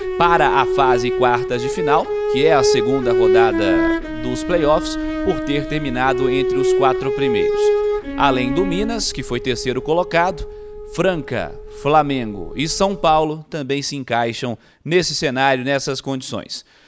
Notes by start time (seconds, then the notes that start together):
0.00 F#4
1.51 G#4
1.75 A4
2.04 G#4
3.01 F#4
3.50 E4
4.02 D#4
6.03 F#4
7.01 G#4
8.02 C#4
9.01 G#4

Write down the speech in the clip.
para a fase quartas de final, que é a segunda rodada dos playoffs, por ter terminado entre os quatro primeiros. Além do Minas, que foi terceiro colocado, Franca, Flamengo e São Paulo também se encaixam nesse cenário, nessas condições.